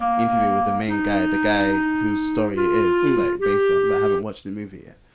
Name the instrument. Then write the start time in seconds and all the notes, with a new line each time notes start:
clarinet
0.00 A#3
0.87 D#4
2.54 F4
3.38 G4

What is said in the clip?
interview with the main guy, the guy whose story it is Mm. like based on, but I haven't watched the movie yet.